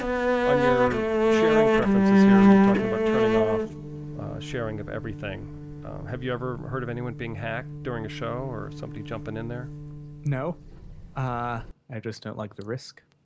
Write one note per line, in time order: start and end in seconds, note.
0.00 0.91 B3
0.92 1.83 A3
1.83 2.74 G3
2.77 3.64 A3
3.64 10.69 D3